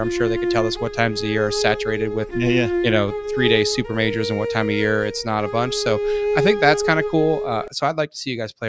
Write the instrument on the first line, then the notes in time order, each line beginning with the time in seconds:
viola
0.00 F4
0.75 G#4
2.30 F4
3.07 G#4
3.84 A#4
5.37 G#4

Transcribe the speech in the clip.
I'm sure they could tell us what times a year are saturated with Yeah, yeah. you know three day super majors and what time of year it's not a bunch so i think that's kind of cool uh, so i'd like to see you guys play